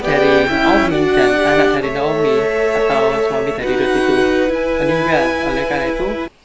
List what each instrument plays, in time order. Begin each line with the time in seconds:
0.00 cello B3, viola G4, violin D5 G5
0.48 cello C#4, viola E4, violin E5
0.90 cello D4, viola F#4, violin D5 F#5
1.36 viola G4
1.81 cello A3, viola A4, violin C#5 E5
3.58 cello D#4, viola F#4, violin B4 F#5
4.47 viola E4, cello E4
4.54 violin G#5